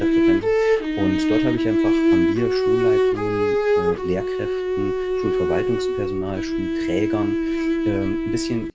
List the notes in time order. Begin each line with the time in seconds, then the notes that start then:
0.00 E4
0.42 A4
0.80 D#4
1.56 E4
2.36 F#4
3.16 G#4
3.97 F#4
6.34 E4